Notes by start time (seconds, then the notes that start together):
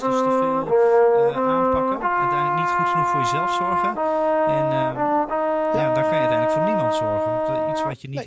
0.00 C4
0.67 A#3
1.33 C4
2.01 F4
3.95 D#4
4.95 D4
5.29 D#4